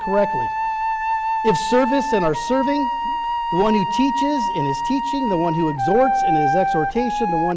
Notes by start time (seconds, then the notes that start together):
0.00 A5
2.32 A#5
5.76 G5
6.94 G#5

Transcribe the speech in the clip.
correctly. If service and our serving, the one who teaches in his teaching, the one who exhorts in his exhortation, the one